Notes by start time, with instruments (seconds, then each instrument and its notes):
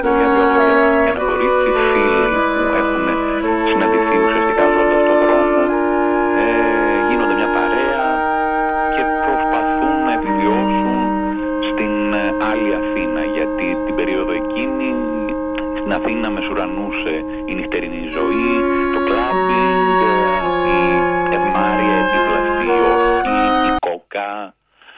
0.00 bassoon A#3, clarinet C#4, oboe C#5, flute F#5
0.58 flute E5
1.16 bassoon B3, clarinet F#4, oboe B4, flute D5
1.73 bassoon A3
2.30 bassoon G#3, clarinet E4
3.41 bassoon A3, oboe A4, flute C#5
4.54 bassoon D4, clarinet F4, flute D5
5.67 oboe A#4, flute G#5
7.95 bassoon D#4, clarinet D#4, flute G5
10.22 bassoon G3, flute A#5
11.35 bassoon G#3, oboe C5, flute G#5
18.11 bassoon C#4, clarinet F4, oboe C#5
19.27 bassoon F#3, clarinet F#4, flute A#5
20.39 bassoon F3, clarinet F4, flute G#5
21.52 bassoon F#3, clarinet D#4, oboe C5
22.10 bassoon G#3, clarinet F4
22.64 bassoon A#3, oboe C#5, flute F#5
23.22 bassoon C4, clarinet D#4, oboe D#5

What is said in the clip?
παιδιά, δύο αγόρια και ένα κορίτσι, φίλοι που έχουν συναντηθεί ουσιαστικά ζώντας στο δρόμο, ε, γίνονται μια παρέα και προσπαθούν να επιβιώσουν στην ε, άλλη Αθήνα γιατί την περίοδο εκείνη στην Αθήνα μεσουρανούσε η νυχτερινή ζωή, το κλάμπινγκ, ε, η ευμάρεια επίπλαστη ή όχι, η κόκα